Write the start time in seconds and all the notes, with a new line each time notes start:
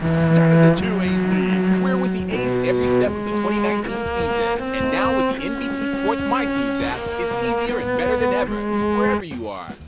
0.00 E3
0.77 F#3
2.34 B2
3.06 G#3
3.87 A#3
4.58 C4
5.37 C#4
6.93 A#3
7.69 B3
8.47 G#3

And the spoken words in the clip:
7 to 2 A's lead. We're with the A's every step of the 2019 season. And now with the NBC Sports My Teams app, it's easier and better than ever. Wherever you are,